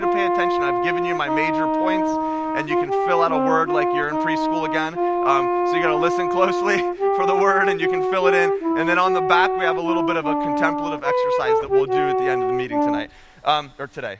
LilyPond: \new Staff \with { instrumentName = "saxophone" } { \time 4/4 \tempo 4 = 147 f'2. dis'4~ | dis'2~ dis'8 f'8 g'4 | c'4 f'4 dis'2 | f'1~ |
f'4 g'2 fis'4 | g'4 e'4 fis'2 | e'4 d'2 b'4 | a'8 g'8 fis'2 d'4 | }